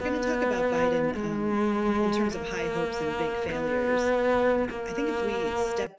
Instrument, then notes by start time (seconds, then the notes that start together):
cello
0.00 B3
1.14 G#3
2.31 A#3
3.50 B3
4.69 A#3